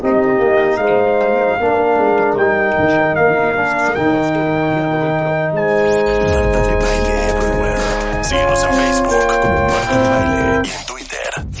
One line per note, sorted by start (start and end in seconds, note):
0.00 0.38 C4
0.00 1.60 D#4
0.00 0.79 G4
0.00 0.77 D#5
0.38 0.77 A#3
0.77 1.56 G#3
0.77 1.59 C5
0.77 2.35 F5
1.59 1.97 A#3
1.59 2.38 D4
1.59 5.54 A#4
1.97 2.35 G#3
2.35 2.74 G3
2.35 3.55 D#4
2.35 3.15 G5
2.79 3.17 D#3
3.15 3.96 A#3
3.15 3.94 F5
3.55 3.95 D4
3.94 5.51 D#3
3.94 8.30 D#4
3.94 5.52 G5
5.51 8.28 G#3
5.51 8.27 C5
5.51 9.10 G#5
8.27 8.68 C#4
8.27 9.86 F4
8.27 9.85 C#5
8.68 9.07 C4
9.08 9.87 A#3
9.08 10.65 G5
9.86 10.65 C4
9.86 10.64 E4
9.86 10.27 C5
10.27 10.65 A#4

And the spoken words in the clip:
que encontrarás en aliadopro.com. En Sherwin Williams somos el aliado del PRO. Marta de Baile Everywhere. Síguenos en Facebook como Marta de Baile y en Twitter,